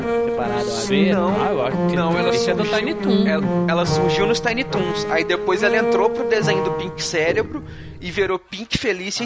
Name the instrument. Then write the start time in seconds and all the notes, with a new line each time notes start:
double bass
0.00 A#3
0.44 G#3
0.86 G3
1.31 G#3
1.71 F3
2.15 A#3
2.59 G#3
3.00 G3
3.43 F3
3.86 D#3
4.75 G#3
5.59 A#3
6.42 D#3